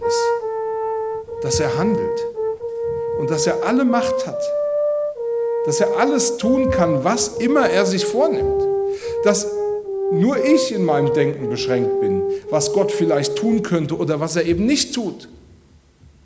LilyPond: \new Staff \with { instrumentName = "horn" } { \time 4/4 \tempo 4 = 140 ais'4 a'2 ais'4~ | ais'4. a'8 ais'2~ | ais'4 c''4 d''2 | ais'2. c''4~ |
c''8 gis'8 ais'4. gis'8 g'4~ | g'4 ais'4 gis'4 g'4 | c''4 ais'4. gis'8 g'4~ | g'4 gis'2. | }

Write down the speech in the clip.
ist, dass er handelt, und dass er alle Macht hat, dass er alles tun kann, was immer er sich vornimmt, dass nur ich in meinem Denken beschränkt bin, was Gott vielleicht tun könnte oder was er eben nicht tut.